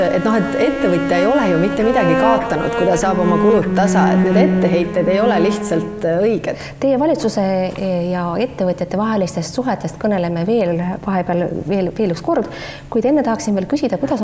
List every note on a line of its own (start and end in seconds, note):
0.00 1.80 C#4
1.82 2.42 C4
2.42 3.02 A#3
3.03 3.61 G#3
3.61 4.81 F#3
4.81 6.01 G#3
6.02 14.12 C#3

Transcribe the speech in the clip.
et noh, et ettevõtja ei ole ju mitte midagi kaotanud, kui ta saab oma kulud tasa, et need etteheited ei ole lihtsalt äh, õiged. Teie valitsuse ja ettevõtjate vahelistest suhetest kõneleme veel vahepeal veel, veel üks kord, kuid enne tahaksin veel küsida, kuidas